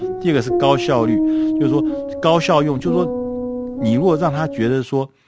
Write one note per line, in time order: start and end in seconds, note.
0.00 0.47 F#4
0.49 0.95 F4
0.96 1.86 D#4
1.86 2.80 C#4
2.86 3.76 B3
3.76 4.70 C#4